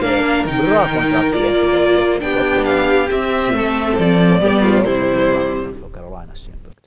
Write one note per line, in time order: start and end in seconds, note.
0.00 0.44 A#3
0.00 0.47 D4
0.00 2.23 A#4
0.00 0.44 F5
0.44 1.32 D#3
0.44 1.33 D#4
0.44 1.32 G5
1.32 2.22 A#3
1.32 2.19 F4
1.32 2.20 D5
2.19 3.09 B3
2.19 3.07 D4
2.19 3.54 G4
2.19 2.64 G5
2.65 3.08 F5
3.10 3.53 C4
3.10 4.41 C4
3.10 3.98 E5
3.53 3.97 A3
3.53 4.41 A4
3.98 4.41 F3
3.98 4.83 D5
4.41 4.84 G3
4.41 4.84 B3
4.41 4.62 G4
4.62 4.84 F4
4.83 5.72 C3
4.83 5.73 G3
4.83 5.72 E4
4.83 5.71 C5